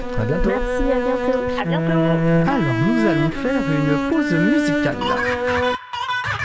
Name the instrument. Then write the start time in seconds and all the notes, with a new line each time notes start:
cello
0.00 B3
1.64 E3
2.48 E4
3.34 C#4
4.12 D4
4.92 B3